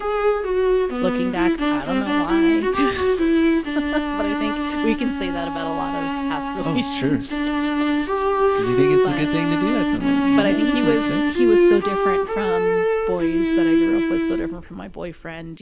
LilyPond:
\new Staff \with { instrumentName = "viola" } { \time 4/4 \tempo 4 = 132 gis'4 fis'4 b4 e'8 d'8 | c'8 d'8 e'8. fis'16 g'8 fis'8 e'4 | d'2. cis'4~ | cis'1 |
d'4.~ d'16 g'4~ g'16 fis'4 | d'2 cis'4 d'4~ | d'4 f'4 g'4 a'4~ | a'4 e'2. | }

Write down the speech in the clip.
looking back, I don't know why, but I think we can say that about a lot of past relationships. Oh, sure. Because you think it's a good thing to do at the moment. But I think he was sense. he was so different from boys that I grew up with, so different from my boyfriend.